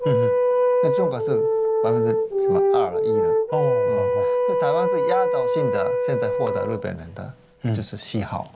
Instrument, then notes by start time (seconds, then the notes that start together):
horn
0.00 B4
1.16 A4
2.30 G4
2.91 A4
3.48 B4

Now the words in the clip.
嗯哼，那中国是百分之什么二一呢？哦，所以台湾是压倒性的，现在获得日本人的就是喜好。